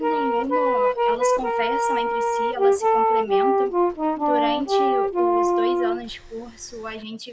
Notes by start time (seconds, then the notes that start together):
0.00 A#4
0.49 B4
0.94 A#4
1.17 B4
1.42 A#4
2.54 G4
2.79 A4
3.25 G4
3.69 F4
3.95 D#4
4.16 D4
4.65 G4
5.10 F4